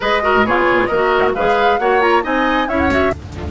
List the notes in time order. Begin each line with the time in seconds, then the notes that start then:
0.00 G#3 G#4 B4 D#5
0.22 F#4 A#4
0.43 B3 F4 G#4 C#5
0.85 A#3 A#4 D#5
0.93 F#4
1.34 G#3 G#4 B4 F5
1.78 A#3 F#4 C#5 F#5
2.00 F4 A#5
2.22 C4 D#4 D#5 G#5
2.67 C#4 E4 C#5 E5
2.79 F#5
2.89 F#4 E5